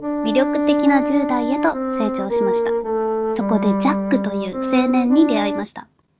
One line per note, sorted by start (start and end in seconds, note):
0.00 1.70 D4
1.71 2.28 C4
2.28 2.82 A#3
2.82 3.38 A3
3.38 4.50 G3
4.50 5.07 C4
5.08 5.63 D4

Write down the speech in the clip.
魅力的な10代へと成長しました。そこでジャックという青年に出会いました。